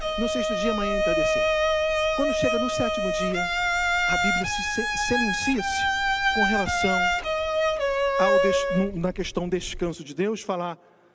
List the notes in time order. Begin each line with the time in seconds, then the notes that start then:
0.00 D#5
3.33 F5
4.43 G#5
5.57 G5
6.65 F5
7.23 D#5
7.78 C#5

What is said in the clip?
no sexto dia, amanhã entardecer. Quando chega no sétimo dia, a Bíblia se silencia-se com relação ao na questão descanso de Deus, falar